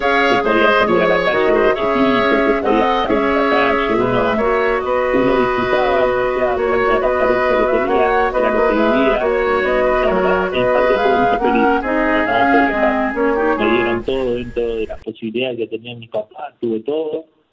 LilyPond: <<
  \new Staff \with { instrumentName = "flute" } { \time 4/4 \tempo 4 = 137 f''4 dis''4 cis''4 dis''4 | e''2 fis''4 e''4~ | e''2. dis''4~ | dis''2. cis''4 |
dis''4. e''8 fis''4 dis''4 | e''4 cis''4 dis''4 cis''4 | dis''4 f''4 fis''4 dis''4 | f''4 dis''4 cis''2 | }
  \new Staff \with { instrumentName = "oboe" } { \time 4/4 cis''4 c''4 cis''4. c''8 | cis''2 dis''4 cis''4~ | cis''4 b'4 cis''4 b'4~ | b'2. cis''4 |
b'2 cis''4 b'4~ | b'4 cis''4. b'8 ais'4 | b'2 ais'4 gis'4~ | gis'2~ gis'8 g'8 gis'4 | }
  \new Staff \with { instrumentName = "clarinet" } { \time 4/4 gis'2. fis'4 | gis'2 a'4 gis'4~ | gis'2 fis'2~ | fis'1~ |
fis'1 | gis'4 fis'2.~ | fis'4 gis'4 cis'4 dis'4 | cis'4 c'4 cis'8 dis'8 f'4 | }
  \new Staff \with { instrumentName = "bassoon" } { \time 4/4 cis'4 gis4 f4 dis4 | cis4 cis'4 c'4 cis'4~ | cis'4 gis4 ais4 b4~ | b2. ais4 |
b2 ais4 b8 ais8 | gis4 ais4 b4 fis4 | b4 gis4 ais4 c'4 | cis'4 gis4 ais4 gis4 | }
>>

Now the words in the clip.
se podía salir a la calle de chiquito, se podía estar en la calle, uno, uno disfrutaba, no se daba cuenta de las carencias que tenía, era lo que vivía y la verdad, mi infancia fue muy feliz, no, no me puedo quejar. Me dieron todo dentro de las posibilidades que tenía mi papá, tuve todo,